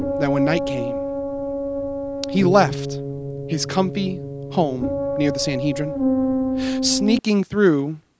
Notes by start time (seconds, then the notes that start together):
0.00 C#4
2.39 C#3
4.81 C#4
5.98 C4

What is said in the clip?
that when night came, he left his comfy home near the Sanhedrin, sneaking through